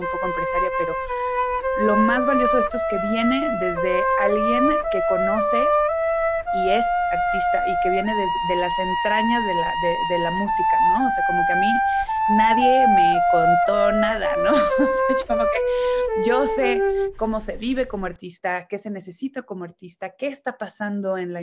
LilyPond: \new Staff \with { instrumentName = "flute" } { \time 4/4 \tempo 4 = 112 c''2 b'4 c''4 | d''4 e''2 c''4 | d''4 e''4 d''4 e''4 | f''2. ais''4~ |
ais''2.~ ais''8 a''8~ | a''8 g''2 a''4 g''8~ | g''8 f''4 e''4 d''4 c''8~ | c''8 d''8 b'4 a'4 g'4 | }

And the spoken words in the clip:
un poco empresaria, pero lo más valioso de esto es que viene desde alguien que conoce y es artista y que viene de, las entrañas de la, de, la, música, ¿no? O sea, como que a mí nadie me contó nada, ¿no? O sea, como que yo sé cómo se vive como artista, qué se necesita como artista, qué está pasando en la